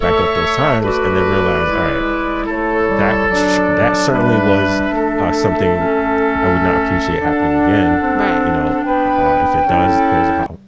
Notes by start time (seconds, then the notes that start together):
0.00 A3 A4 C#5 E5
0.82 F#4 B4 D5
1.66 G#3 E4
2.45 A3 A4 C#5
2.88 G3
3.28 F#3 D4 D5
4.09 G3 B4 E5
4.90 A3 A4
5.76 C#4
7.18 D4 F#5
8.01 C4
8.83 B3 B4 G5
9.64 C#4 E4 A4